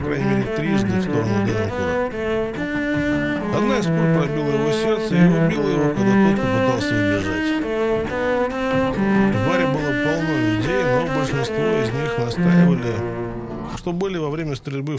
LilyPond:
\new Staff \with { instrumentName = "cello" } { \time 4/4 \tempo 4 = 141 d8 g8 a8 g8 fis8 d8 g8 a8 | b4 a4 d'2 | gis4 e4 a2 | f8 e8 d4 g4 c'4 |
d'4 dis'4 a4 b4 | c'4 g4 c'4 d'4 | dis'4 b4 c'8 ais8 a4 | ais4 f4 ais,2 | }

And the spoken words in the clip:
крайней мере, трижды в сторону Деннкура. Одна из пуль пробила его сердце и убила его, когда тот попытался убежать. В баре было полно людей, но большинство из них настаивали, что были во время стрельбы